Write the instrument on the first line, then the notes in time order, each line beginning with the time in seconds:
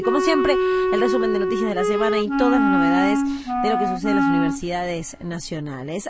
clarinet
0.00 F#4
1.72 G#4
2.25 C#4
3.44 B3
3.99 C#4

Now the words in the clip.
Y como siempre, el resumen de noticias de la semana y todas las novedades de lo que sucede en las universidades nacionales.